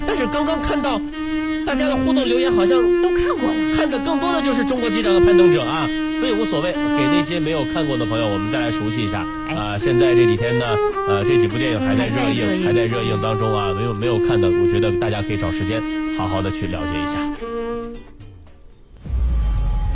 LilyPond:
\new Staff \with { instrumentName = "viola" } { \time 4/4 \tempo 4 = 107 d'2 dis'4 c'4 | f'2 dis'4 cis'4~ | cis'8 dis'8 f'4 dis'2 | d'4 dis'2.~ |
dis'4. f'4 ais'8 gis'8 g'8 | f'8 dis'8 c'8 cis'8 dis'8 f'8 g'4~ | g'4 f'2 dis'4~ | dis'2 d'4 ais4 | }